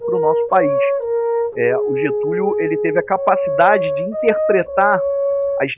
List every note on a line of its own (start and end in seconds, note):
0.00 0.49 A#4
0.49 0.99 C#5
0.99 1.51 A#4
1.52 3.07 G#4
3.08 4.11 C#5
4.11 4.63 D#5
4.65 5.67 C#5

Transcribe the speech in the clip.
para o nosso país. É, o Getúlio ele teve a capacidade de interpretar as